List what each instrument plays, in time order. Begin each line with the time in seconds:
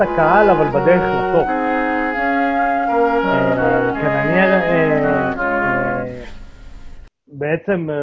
0.00 bassoon G#3, clarinet F4, oboe B4, flute G#5
0.71 bassoon F#3, clarinet F#4, oboe A#4, flute F#5
1.42 bassoon C4, clarinet D#4, oboe G#4
2.12 clarinet C#4, bassoon C#4, flute F5
2.87 bassoon A#3, oboe A#4
3.22 bassoon F#3, flute D#5
3.56 bassoon D#3, oboe F#4, flute F5
3.78 flute F#5
3.94 bassoon G#3, oboe G#4, flute D#5
4.29 bassoon F#3
4.65 bassoon G#3, clarinet C4
5.01 bassoon F#2, oboe F#4
5.33 bassoon C#3, clarinet G#3, oboe F4, flute C#5